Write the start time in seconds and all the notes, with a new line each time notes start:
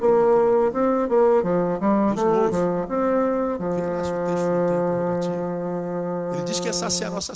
0.00 A#3
0.73 C4
1.08 A#3
1.43 F3
1.79 G3
2.15 A3
2.50 F3
2.88 C4
3.58 F3